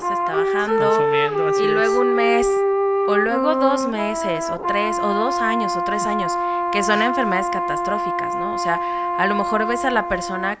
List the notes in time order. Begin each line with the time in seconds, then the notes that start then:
0.00 F4
0.32 G4
0.67 A4
1.31 G4
3.28 C4
3.94 E4
4.62 F4